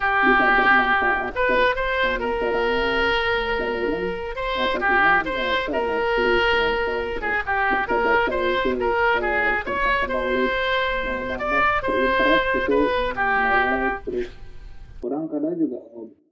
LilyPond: \new Staff \with { instrumentName = "oboe" } { \time 4/4 \tempo 4 = 137 g'2. b'4 | c''4 ais'2.~ | ais'2 c''4 g'4 | c''4 ais'2.~ |
ais'8 gis'8 g'4 ais'4 c''4 | ais'4 gis'4 cis''4 c''4~ | c''2 d''4 c''4~ | c''4 b'4 g'2 | }